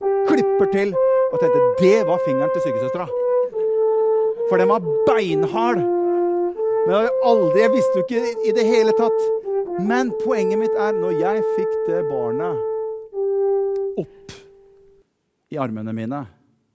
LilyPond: \new Staff \with { instrumentName = "horn" } { \time 4/4 \tempo 4 = 137 g'2 c''4 b'4 | c''2. b'4 | a'2 ais'4 a'4 | g'8 f'2~ f'8 a'4 |
c''2~ c''8 ais'8 a'4~ | a'4. g'8 f'8 g'8 a'4~ | a'1~ | a'2 g'2 | }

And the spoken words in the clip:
klipper til. Og tenkte det var fingeren til sykesøstera. For den var beinhard. Men jeg, aldri, jeg visste jo ikke i det hele tatt. Men poenget mitt er når jeg fikk det barnet i armene mine,